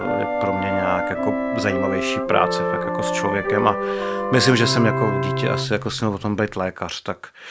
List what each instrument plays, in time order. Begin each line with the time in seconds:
0.00 tuba B3, trombone D4, horn D5, trumpet F5
1.14 tuba C4, trombone E4, trumpet E5
1.69 trombone G4, horn C5
2.26 tuba F3, trombone A4, trumpet D5
2.83 trombone D4
3.43 tuba G3, trombone G4, horn B4
3.99 trombone F4
4.53 tuba C3, trombone E4, horn G4, trumpet C5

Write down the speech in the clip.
je pro mě nějak jako zajímavější práce fakt jako s člověkem a myslím, že jsem jako dítě asi jako jsem o tom být lékař, tak